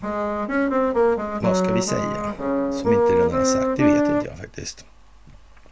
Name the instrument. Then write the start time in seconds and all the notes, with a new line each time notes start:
bassoon
0.02 G#3
0.47 C#4
0.70 C4
0.94 A#3
1.16 G#3
1.42 F#3
1.86 G#3
2.38 C#3
2.84 A#3
3.30 C4
3.77 D4